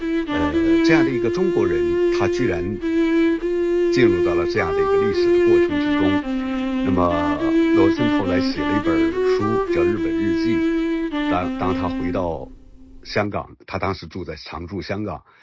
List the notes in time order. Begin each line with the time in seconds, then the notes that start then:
0.00 E4
0.26 D4
0.52 E4
1.09 F4
2.81 E4
3.41 F4
4.56 G4
5.12 F4
5.69 D4
6.22 C4
7.10 D4
7.39 E4
7.96 D4
8.23 C4
8.57 D4
8.83 E4
9.11 F#4
9.40 G4
9.67 F4
9.97 E4
11.11 D4
11.38 C4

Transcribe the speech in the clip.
呃，这样的一个中国人，他居然进入到了这样的一个历史的过程之中。那么，罗森后来写了一本书，叫《日本日记》。当当他回到香港，他当时住在常驻香港，